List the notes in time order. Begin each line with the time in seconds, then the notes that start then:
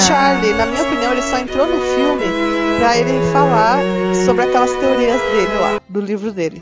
0.00 A#3 C#4 C#5 F#5
0.71 E5
1.47 B3 F#4 B4 D#5
2.18 G#3 E4 E5
2.90 E3 G#4 C#5
3.62 F#3 F#4 A#4
4.37 B3 B4 D#5
5.07 A#3 G#4 E5
5.45 G#3